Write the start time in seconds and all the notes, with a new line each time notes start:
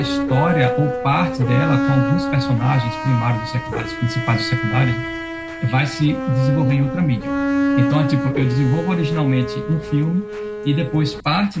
0.00 C#4
0.30 B3
1.12 C4
1.43 C#4
2.58 D#4
3.75 E4
6.06 C4
7.20 C#4
8.37 G#3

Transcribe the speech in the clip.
história, ou parte dela, com alguns personagens primários ou secundários, principais ou secundários, vai se desenvolver em outra mídia. Então, é tipo, eu desenvolvo originalmente um filme, e depois parte